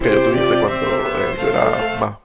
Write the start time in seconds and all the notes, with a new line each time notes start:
0.00 C3 E4 G4 C5
0.34 F4 D5
0.66 C4 G4 C5 E5
1.01 B3
1.37 A3 A4 F5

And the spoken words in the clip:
que yo tuviese cuando eh, yo era más,